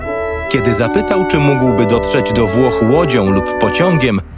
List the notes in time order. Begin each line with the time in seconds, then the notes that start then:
0.00 C#4 E4 A4 E5
0.44 G4
0.81 D4 F#4 F#5
1.64 G3 B4 E5
2.42 A3 C#4 A4
2.84 G4
3.24 B3 D4 F#4 D5